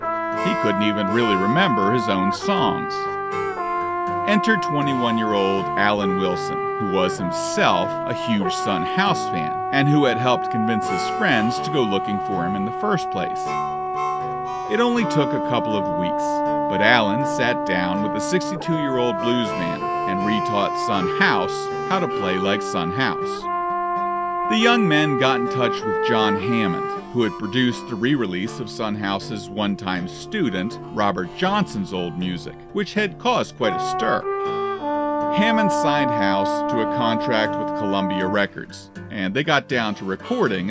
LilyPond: \new Staff \with { instrumentName = "trombone" } { \time 4/4 \tempo 4 = 50 e'4 f'4 g'4 f'4~ | f'4 g'4 e'4 fis'4~ | fis'1~ | fis'8 d'2. e'8~ |
e'8 f'4 g'2 f'8~ | f'8 g'4 a'8 g'8 f'4.~ | f'1 | fis'8 g'8 d'2. | }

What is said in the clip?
He couldn't even really remember his own songs. Enter 21 year old Alan Wilson, who was himself a huge Son House fan and who had helped convince his friends to go looking for him in the first place. It only took a couple of weeks, but Alan sat down with the 62 year old bluesman and retaught Son House how to play like Son House. The young men got in touch with John Hammond, who had produced the re release of Son House's one time student, Robert Johnson's old music, which had caused quite a stir. Hammond signed House to a contract with Columbia Records, and they got down to recording